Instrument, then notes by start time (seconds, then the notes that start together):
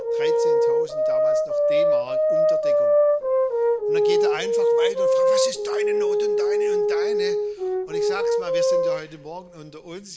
horn
0.00 A#4
0.89 D#5
1.47 D5
2.07 D#5
2.62 D5
3.21 C5
3.50 A#4
3.78 G#4
4.38 A#4
4.94 C5
5.54 G#4
7.57 F#4
7.89 G#4
8.16 A#4
8.44 C5